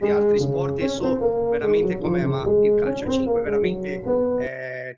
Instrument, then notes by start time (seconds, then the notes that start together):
tuba
0.01 G#3
0.39 C#3
0.80 C#4
1.02 C4
1.20 A#3
1.61 G#3
1.82 F#3
2.04 F3
2.21 C#3
2.44 G#3
2.85 C#4
3.06 C4
3.26 A#3
3.46 G#3
3.62 F#3
4.06 B3